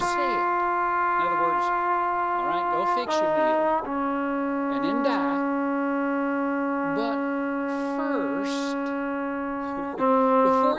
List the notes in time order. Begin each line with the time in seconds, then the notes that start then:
0.00 F4
3.06 D#4
3.85 C#4
9.98 C4